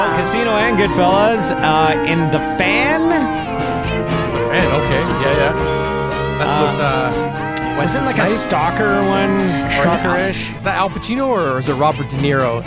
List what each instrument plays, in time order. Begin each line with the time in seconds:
0.00 bassoon E4, clarinet G4, oboe C5, flute G5
0.46 bassoon F4, clarinet F4, flute G#5
0.87 bassoon D4, oboe A#4, flute A#5
1.33 bassoon C4, clarinet D#4, flute G5
1.73 bassoon A#3, clarinet D4, flute G#5
2.15 clarinet D#4, bassoon D#4, flute G5
2.60 bassoon D4, clarinet F4, flute G#5
3.01 bassoon D#4, clarinet D#4, flute G5
3.43 bassoon A3, clarinet C4, oboe C5, flute F5
3.87 clarinet F4, flute D#5
4.29 bassoon A#3, oboe A#4, flute D5
4.72 bassoon A#2
4.96 flute D#5
5.14 bassoon D#3, clarinet G4
6.47 bassoon G3
6.87 bassoon A#3, clarinet D4, flute F5
7.29 clarinet D#4, bassoon D#4, flute G5
8.15 bassoon C4, oboe G#4, flute D#5
8.59 clarinet C#4, bassoon C#4, flute F5
9.03 bassoon G#3, clarinet C4, flute D#5
9.45 bassoon C#3, clarinet C#4, flute F5
9.90 clarinet C4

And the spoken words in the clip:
So, Casino and Goodfellas. Uh, in The Fan, Man, okay, yeah, yeah. That's with uh, wasn't like a stalker one, Or is it Al- stalkerish. Is that Al Pacino or is it Robert De Niro?